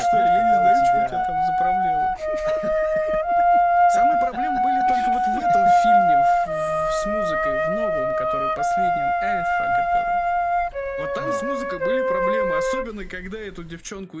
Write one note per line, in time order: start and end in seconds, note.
0.00 1.07 F5
1.10 2.17 F#5
2.17 3.22 D#5
3.22 4.29 F5
4.33 5.39 F#5
5.39 6.46 F5
6.46 8.56 D#5
8.56 10.70 F5
10.72 11.80 C#5
11.80 12.87 C5